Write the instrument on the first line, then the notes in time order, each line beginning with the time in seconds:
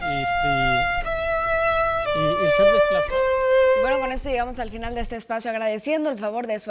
violin
0.00 F5
1.04 E5
2.05 D5
3.09 C5